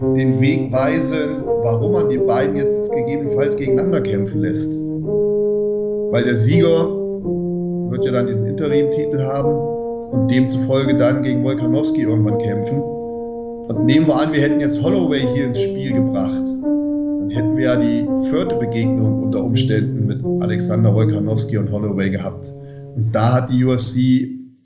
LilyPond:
\new Staff \with { instrumentName = "tuba" } { \time 4/4 \tempo 4 = 83 c4 c'4 ais8 gis8 g8 gis8 | ais8 gis8 g4 dis4 gis4~ | gis4 g4 f4 g4 | a4 ais4 c'4 d'4 |
dis'4 ais2 dis'4 | d'8 c'8 b8 g8 c'4 d'4 | dis'8 d'8 c'8 ais8 c'4 c4 | f4 dis8 cis2~ cis8 | }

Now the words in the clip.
den Weg weisen, warum man die beiden jetzt gegebenenfalls gegeneinander kämpfen lässt. Weil der Sieger wird ja dann diesen Interim-Titel haben und demzufolge dann gegen Wolkanowski irgendwann kämpfen. Und nehmen wir an, wir hätten jetzt Holloway hier ins Spiel gebracht. dann hätten wir ja die vierte Begegnung unter Umständen mit Alexander Wolkanowski und Holloway gehabt. Und da hat die UFC